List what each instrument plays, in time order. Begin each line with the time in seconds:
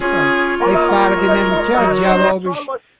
0.00 bassoon C#4, clarinet F4, oboe G#4, flute C#5
0.59 bassoon A#3, oboe A#4
1.15 bassoon G#3
1.75 bassoon F#3, clarinet F#4
2.03 oboe C5, flute D#5